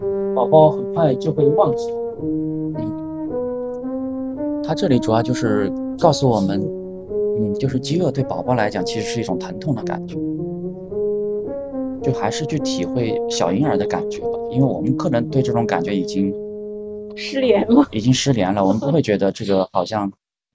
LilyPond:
\new Staff \with { instrumentName = "tuba" } { \time 4/4 \tempo 4 = 110 g2~ g8 a8 ais4 | dis4 dis'4 b4 c'4 | d'4 dis'4 c'4 cis'4 | fis4 gis4 cis4 cis'8 b8 |
ais4 fis4 f8 dis8 f8 fis8 | gis4 cis'8 c'8 ais4 c'4 | ais4 gis4 ais4 dis4 | gis1 | }